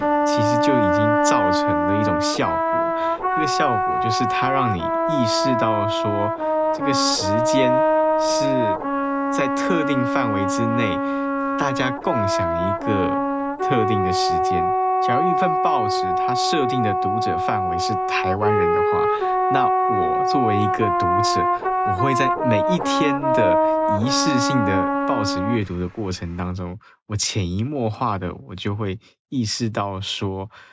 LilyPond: \new Staff \with { instrumentName = "trombone" } { \time 4/4 \tempo 4 = 75 d'2. e'4 | fis'2 e'2 | dis'8 cis'8 dis'2 cis'4~ | cis'2. e'4 |
cis'4 fis'2.~ | fis'2. gis'4 | fis'2 f'4 fis'8 f'8 | dis'8 cis'8 dis'4 cis'2 | }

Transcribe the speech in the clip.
其实就已经造成了一种效果。这个效果就是它让你意识到说，这个时间是在特定范围之内，大家共享一个特定的时间。假如一份报纸它设定的读者范围是台湾人的话，那我作为一个读者，我会在每一天的仪式性的报纸阅读的过程当中，我潜移默化的，我就会意识到说，